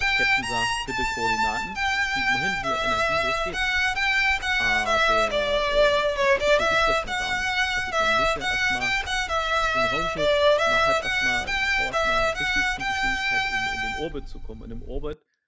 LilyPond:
\new Staff \with { instrumentName = "violin" } { \time 4/4 \tempo 4 = 136 g''4 ais''4 a''2 | g''2 e''2 | fis''4 g''4 fis''4 e''4 | d''2 cis''8 d''8 e''4 |
fis''2 e''4 fis''4 | g''8 fis''8 e''2 d''4 | e''4 fis''4 g''4 e''4 | fis''4 g''2. | }